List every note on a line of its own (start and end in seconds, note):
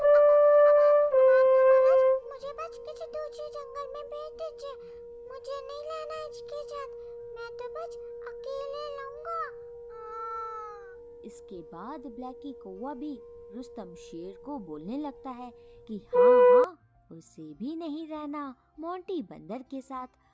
0.00 1.11 D5
1.12 2.22 C5
2.22 16.11 A#4
16.12 16.64 B4